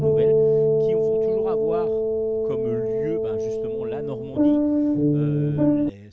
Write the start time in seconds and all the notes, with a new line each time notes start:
0.00 A3
4.36 D4
4.95 D3
5.57 D4